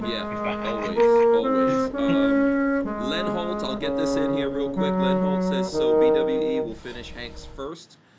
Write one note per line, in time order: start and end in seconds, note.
0.00 0.94 G#3
0.94 1.41 A#3
1.41 1.89 C4
1.92 2.84 C#4
2.84 3.79 G#3
3.79 4.74 C#3
4.75 5.70 F#3
5.71 6.66 D#3